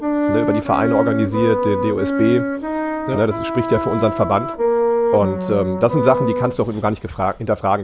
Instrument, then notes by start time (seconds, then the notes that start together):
bassoon
0.00 D4
0.63 C#4
1.31 B3
1.94 C#4
2.61 D#4
3.29 E4
4.57 A#3
5.19 F#3
5.87 B3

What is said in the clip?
ne, über die Vereine organisiert, den DOSB. Ja. Ne, das spricht ja für unseren Verband. Und ähm, das sind Sachen, die kannst du auch irgendwo gar nicht hinterfragen.